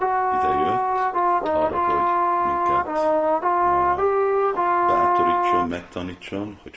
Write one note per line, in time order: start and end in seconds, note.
0.00 1.13 F#4
1.13 1.42 F4
1.43 1.71 D#4
1.72 2.85 F4
2.86 3.41 D#4
3.41 3.98 F4
3.98 4.54 G4
4.56 5.69 F4